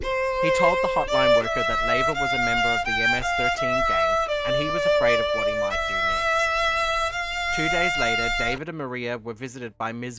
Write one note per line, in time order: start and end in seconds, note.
0.02 1.07 C5
1.07 1.43 D5
1.44 2.14 E5
2.14 2.84 F5
2.84 3.20 G5
3.22 3.57 F5
3.57 4.28 E5
4.28 5.70 D5
5.70 7.12 E5
7.12 8.55 F5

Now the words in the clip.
He told the hotline worker that Leiva was a member of the MS 13 gang and he was afraid of what he might do next. Two days later, David and Maria were visited by Ms.